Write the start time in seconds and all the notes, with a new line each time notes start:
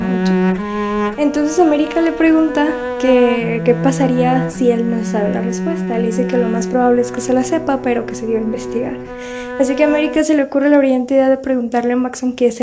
0.00 F#3
0.57 G#3
1.13 A#3
2.28 B3
3.40 E3
4.53 F#3
6.80 B2
9.06 B3